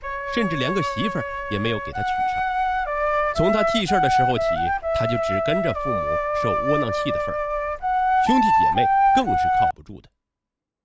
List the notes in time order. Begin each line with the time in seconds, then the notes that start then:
0.02 C#5
1.92 F#5
2.86 D5
3.34 E5
3.86 F#5
4.35 E5
4.55 F#5
4.66 G5
4.82 E5
5.73 D5
7.79 F#5
8.25 A5
8.74 G5
9.24 F#5